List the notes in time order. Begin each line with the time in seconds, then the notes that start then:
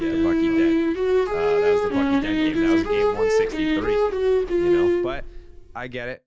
0.00 E4
0.95 F#4
1.26 G#4
1.90 C#4
2.21 D#4
2.54 E4
2.84 G#4
3.16 A4
3.52 D#4
3.82 G#4
4.12 F#4
4.49 F4